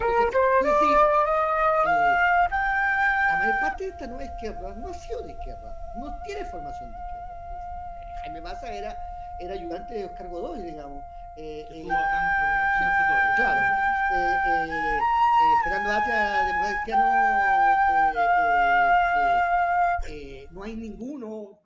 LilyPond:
\new Staff \with { instrumentName = "flute" } { \time 4/4 \tempo 4 = 96 ais'8 c''8 d''4 dis''4 f''4 | g''2 f''2~ | f''1~ | f''1~ |
f''2. g''4~ | g''2.~ g''8 gis''8 | ais''4 gis''2 g''4~ | g''4 f''2. | }